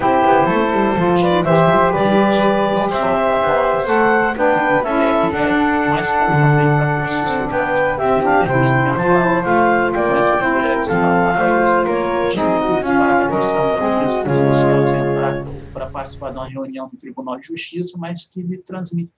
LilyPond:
<<
  \new Staff \with { instrumentName = "clarinet" } { \time 4/4 \tempo 4 = 124 c''2~ c''8 d''8 e''4 | d''2 e''2 | fis''4 g''4 e''4 fis''4~ | fis''2.~ fis''8 g''8~ |
g''8 e''8 f''8 g''4 a''4 f''8~ | f''8 g''2 f''4.~ | f''8 cis''4 dis''4 f''4 dis''8~ | dis''4. cis''2~ cis''8 | }
  \new Staff \with { instrumentName = "flute" } { \time 4/4 g'4 a'4. b'8 c''4 | b'2 c''2~ | c''4 b'4 a'2~ | a'2.~ a'8 b'8~ |
b'8 g'4 c''2~ c''8~ | c''8 d''4 c''8 ais'8 a'4 c''8~ | c''8 ais'4 gis'8 fis'8 f'4 ais'8~ | ais'8 gis'8 fis'8 f'2~ f'8 | }
  \new Staff \with { instrumentName = "saxophone" } { \time 4/4 e'2 f'4 g'4~ | g'1 | a'4 d'4 e'4 d'4~ | d'1~ |
d'8 c'8 d'8 e'4 f'8 e'8 f'8~ | f'4. e'4 c'4 f'8~ | f'4. dis'4 cis'4.~ | cis'8 c'4 gis2~ gis8 | }
  \new Staff \with { instrumentName = "double bass" } { \time 4/4 c'8 b8 a8 g8 f4 e8 f8 | g2 c'4 b4 | a4 b4 cis'4 d'4~ | d'4 d4. d'8 c'8 b8~ |
b8 c'4 c4 f4 a8~ | a8 ais4 c'4 f4 a8~ | a8 ais4 c'4 cis'4 fis8~ | fis8 gis4 cis2~ cis8 | }
>>